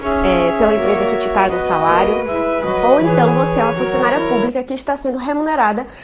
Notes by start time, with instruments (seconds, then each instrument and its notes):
0.00 double bass C#4, saxophone G#4, violin C#5, clarinet E5
0.75 double bass A#3, saxophone F#4
1.48 double bass B3, violin B4, clarinet D#5
1.88 double bass A#3
2.25 double bass G#3, saxophone E4, clarinet E5
2.62 double bass F#3, saxophone F#4, clarinet D#5
3.00 double bass E3, saxophone G#4, clarinet C#5
3.73 double bass F#3, saxophone F#4, violin A#4
4.11 saxophone E4